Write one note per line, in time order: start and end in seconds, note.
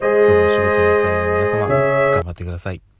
0.00 1.67 G#3
0.00 2.22 G#4
0.00 1.66 C5
0.00 1.67 D#5
1.66 2.22 C#3
1.66 2.22 C#5
1.66 2.22 E5